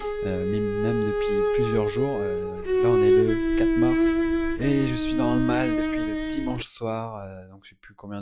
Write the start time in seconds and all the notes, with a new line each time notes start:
0.00 G#4
2.65 F#4
3.27 E4
4.60 D#4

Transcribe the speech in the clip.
euh, même depuis plusieurs jours. Euh, là, on est le 4 mars et je suis dans le mal depuis le dimanche soir, donc je sais plus combien